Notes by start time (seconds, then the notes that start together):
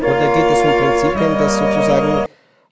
0.00 A#3 F4 C#5 F5
1.13 G3 A#3 D#5